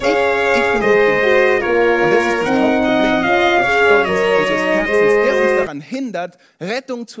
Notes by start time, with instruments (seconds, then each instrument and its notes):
0.00 tuba C#4, horn G#4, violin C#5, trumpet F5
0.80 tuba G#3, violin C5, trumpet D#5
1.22 horn F#4
1.59 horn F4, violin A#4, trumpet C#5
1.66 tuba A#3
2.44 tuba C4, horn D#4, trumpet F#5
2.84 violin D#5
3.23 tuba C#4, horn F4, trumpet F5
3.62 horn G#4, violin C#5
4.04 tuba F#3, horn A#4, trumpet D#5
4.46 horn D#4
4.85 tuba G#3, horn G#4, violin C5
5.27 horn F#4